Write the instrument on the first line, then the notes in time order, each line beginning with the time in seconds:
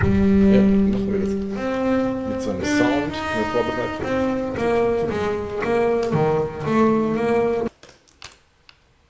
double bass
0.01 G3
1.56 C4
2.62 D4
3.10 D#4
4.03 C4
4.57 A#3
5.10 G#3
5.64 A#3
6.13 D#3
6.65 A3
7.15 A#3